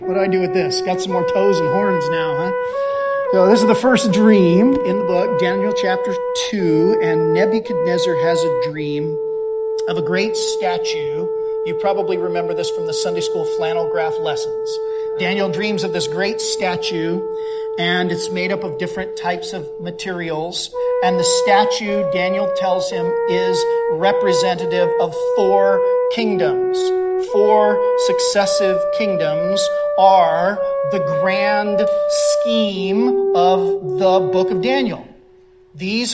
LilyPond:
\new Staff \with { instrumentName = "horn" } { \time 4/4 \tempo 4 = 55 fis'4 b'4. cis''8 b'8 cis''16 b'16~ | b'2 a'4 b'4 | a'1~ | a'1~ |
a'2. b'4 | cis''4 ais'4 b'8 ais'8 b'4 | fis'4 b'4 d''2 | cis''4 d''4 g'4 fis'4 | }